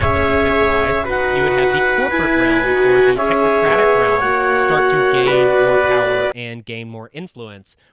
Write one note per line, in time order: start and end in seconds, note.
0.00 1.07 C#4
0.00 1.04 G#4
0.00 1.04 C#5
0.00 1.07 E5
1.04 2.11 D#4
1.04 2.09 F#4
1.04 3.15 B4
1.04 2.10 F#5
2.10 2.64 E4
2.10 2.63 E4
2.10 3.15 G#5
2.63 3.15 D#4
2.63 3.16 F#4
3.15 3.67 C#4
3.15 4.21 G#4
3.15 5.26 C#5
3.15 4.19 E5
3.70 4.20 B3
4.19 5.26 A#3
4.19 6.31 F#4
4.19 5.25 F#5
5.26 6.32 B3
5.26 6.31 B4
5.26 6.32 D5